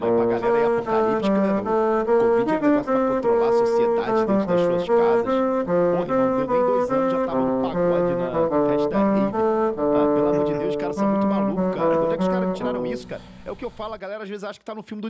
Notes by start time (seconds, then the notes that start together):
0.00 A#2
0.41 A#3
0.85 A3
1.21 G3
1.64 A3
2.06 A#3
2.45 D#4
2.61 D4
2.86 C4
3.22 A#3
4.06 A3
4.26 G3
4.46 F3
4.86 A#3
5.24 C4
5.66 F3
6.07 C4
6.46 B3
6.88 C4
7.30 C3
7.72 F3
8.31 E3
8.49 D3
8.92 G3
9.31 A3
9.76 D3
10.95 G3
11.55 F#3
11.76 E3
12.17 F#3
12.57 B2